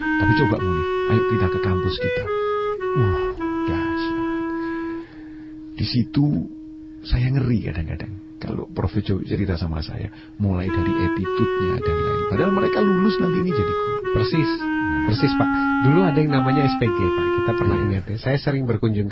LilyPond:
\new Staff \with { instrumentName = "clarinet" } { \time 4/4 \tempo 4 = 107 dis'4 fis'2~ fis'8 b'8 | gis'4 fis'4 e'2~ | e'4 dis'2.~ | dis'1~ |
dis'2. e'4 | fis'4 gis'4 fis'2 | gis'4 fis'8 e'8 dis'4 cis'4~ | cis'4 c'4 f'2 | }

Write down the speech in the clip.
Tapi coba Munif, ayo kita ke kampus kita. Uh, dahsyat. Di situ saya ngeri kadang-kadang. Kalau Prof Jo cerita sama saya, mulai dari attitude-nya dan lain. Padahal mereka lulus nanti ini jadi guru. Persis, Nah. persis Pak. Dulu ada yang namanya SPG Pak. Kita pernah Iya. ingat ya. Saya sering berkunjung